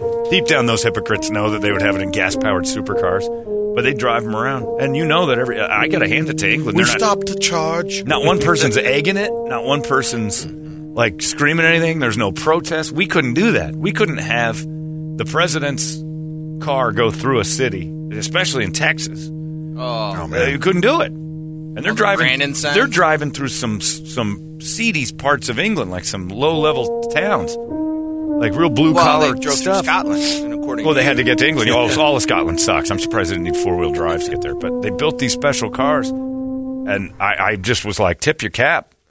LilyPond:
\new Staff \with { instrumentName = "tuba" } { \time 4/4 \tempo 4 = 52 ais4 dis'8 d'8 c'8 ais8 gis4 | ais4 dis4 g4 gis4 | ais4 dis2.~ | dis1~ |
dis1~ | dis2. ais4 | dis'8 d'8 c'4 d'4 dis'4 | e'4 f'4 b4 c'4 | }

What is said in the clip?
Deep down, those hypocrites know that they would have it in gas-powered supercars, but they drive them around. And you know that every. I got to hand it to England. we They're not, stopped to charge. not one person's egging it. Not one person's like screaming anything. There's no protest. We couldn't do that. We couldn't have the president's car go through a city, especially in Texas. Oh, Oh Uh, man, you couldn't do it. And they're All driving. Brandon signs? They're driving through some some seedy parts of England, like some low level towns, like real blue well, collar they drove stuff. through Scotland, and according Well, to they you. had to get to England. All, all of Scotland sucks. I'm surprised they didn't need four wheel drives to get there. But they built these special cars, and I, I just was like, tip your cap.